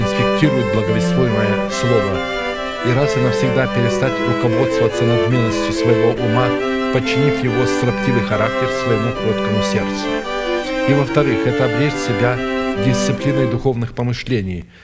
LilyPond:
<<
  \new Staff \with { instrumentName = "violin" } { \time 4/4 \tempo 4 = 141 d''4 c''4 d''2 | e''4 f''4 e''2 | d''4. e''4 c''4 d''8~ | d''8 e''8 d''8 c''4 d''4 e''8~ |
e''8 f''4 g''2 e''8~ | e''4. d''4. g''4~ | g''2. f''4~ | f''4 e''4 d''4 c''4 | }
  \new Staff \with { instrumentName = "violin" } { \time 4/4 b'4 c''2 b'4 | c''4 d''2 c''4~ | c''8 b'2~ b'8 a'8 gis'8 | a'8 b'4 a'4 g'4.~ |
g'8 a'4 g'4 b'4 c''8~ | c''4. b'2 c''8 | d''4 c''4 ais'16 a'4.~ a'16 | g'1 | }
  \new Staff \with { instrumentName = "viola" } { \time 4/4 g'4 a'2 g'4~ | g'2~ g'8 e'8 a'4~ | a'8 g'8 fis'8 e'2 f'8~ | f'8 e'2 d'4 c'8~ |
c'4. d'4 g'4.~ | g'2. d'4 | g'8 f'8 dis'4 e'4 d'4~ | d'4 c'4 b4 e'4 | }
  \new Staff \with { instrumentName = "cello" } { \time 4/4 g2 f4 g4 | c'4. b8 c'8 b8 a8 g8 | fis8 g4 gis4 a8 c'8 b8 | a8 gis4 a4 b4 c'8~ |
c'8 a4 b4 g4 c'8~ | c'8 c4 g2 a8 | b4 c'4 cis'4 d'4 | b4 c'4 g4 c4 | }
>>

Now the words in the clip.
инспектирует благовествуемое слово, и раз и навсегда перестать руководствоваться надменностью своего ума, подчинив его строптивый характер своему кроткому сердцу. И во-вторых, это обречь себя дисциплиной духовных помышлений,